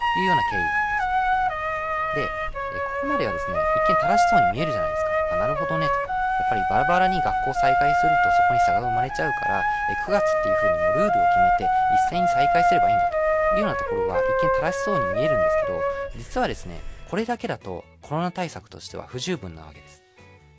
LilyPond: \new Staff \with { instrumentName = "flute" } { \time 4/4 \tempo 4 = 119 ais''4 gis''4 fis''4 dis''4~ | dis''4 cis''2 dis''4 | f''4 dis''2 cis''4 | fis''2. f''4~ |
f''4. fis''8 gis''2 | dis''2 f''4 fis''4 | f''2 dis''4 cis''8 ais'8 | c''4 cis''4 dis''4 cis''4 | }